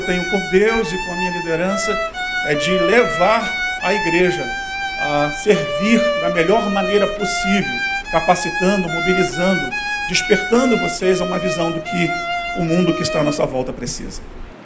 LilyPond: \new Staff \with { instrumentName = "violin" } { \time 4/4 \tempo 4 = 142 fis''4. g''8 a''2 | e''4 fis''4 d''4 e''4 | fis''4 a''4 g''2~ | g''4 d''2 dis''4~ |
dis''4 f''4 g''4 gis''4~ | gis''4 f''4 fis''4 gis''4 | fis''4 f''4 dis''2 | f''2 dis''2 | }